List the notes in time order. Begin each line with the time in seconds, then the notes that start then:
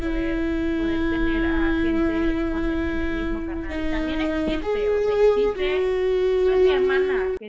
0.00 E4
3.69 D#4
4.62 G#4
5.55 F#4